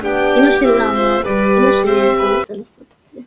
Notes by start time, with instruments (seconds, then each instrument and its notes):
0.00 double bass B3, horn D4, violin G4, oboe G5
0.62 double bass C4, horn E4, oboe E5
0.93 horn F4, violin C5
1.23 double bass G3, horn G4, violin B4, oboe D5
1.84 double bass C4, violin C5, oboe E5
2.18 violin B4